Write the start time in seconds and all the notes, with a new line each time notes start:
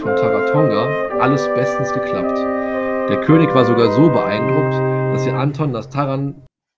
0.00 A3 C4 C5 F5
0.57 D#5
1.09 B3 G4 D5
2.19 C4 D#5
2.72 C5
3.26 G3 F4 B4 D5
3.83 D#4 C5
4.35 C3 G4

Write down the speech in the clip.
von Taratonga alles bestens geklappt. Der König war sogar so beeindruckt, dass er Anton das Taran